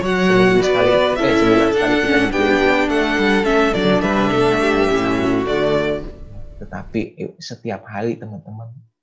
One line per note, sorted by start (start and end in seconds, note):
0.00 0.58 F#3
0.00 1.17 F#4
0.00 0.57 C#5
0.00 0.62 F#5
0.61 1.18 B3
0.61 1.17 B4
0.61 1.15 D5
1.15 1.71 C#4
1.15 1.75 E4
1.15 2.31 A4
1.15 1.72 E5
1.71 2.28 D4
1.71 2.03 D4
1.71 2.31 F#5
2.04 2.30 C#4
2.30 2.88 B3
2.30 3.43 D4
2.30 2.88 G4
2.30 2.89 G5
2.88 3.16 A3
2.88 4.02 A4
2.88 3.45 F#5
3.18 3.43 G3
3.43 3.72 A3
3.43 3.72 C#4
3.43 3.73 E5
3.73 4.01 F#3
3.73 4.88 D4
3.73 4.02 D5
4.01 4.30 G3
4.01 4.30 B4
4.01 5.44 E5
4.30 4.88 A3
4.30 4.59 A4
4.61 5.17 G4
4.88 5.45 A2
4.88 5.45 C#4
5.17 6.03 F#4
5.45 6.03 D3
5.45 6.02 A3
5.45 6.03 D5